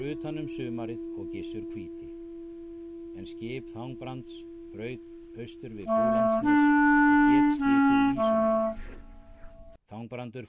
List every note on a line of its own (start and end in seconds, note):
0.00 5.83 E4
5.84 6.42 A3
6.42 7.56 D4
7.56 8.14 C#4
8.14 8.72 A3